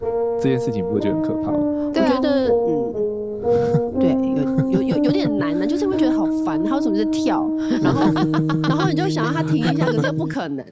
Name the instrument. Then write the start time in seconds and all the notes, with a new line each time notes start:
tuba
0.01 A#3
1.00 D#4
1.47 D4
1.94 C4
2.45 A#3
2.92 G#3
3.43 A#3
3.94 C4
4.92 D4
5.92 D#4
7.90 D#3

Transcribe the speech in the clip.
这件事情不会觉得很可怕吗？我觉得，嗯，对，有有有有点难呢，就是会觉得好烦。他为什么在跳？然后然后你就想让他停一下，可是又不可能。